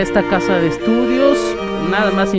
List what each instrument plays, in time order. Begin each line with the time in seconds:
0.00 cello A#2, viola D4, violin F4 A#4
0.78 cello A#3, viola F4, violin A#4 D5
1.17 cello A3
1.55 cello G3, viola G4, violin D#5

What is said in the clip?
esta casa de estudios. Nada más y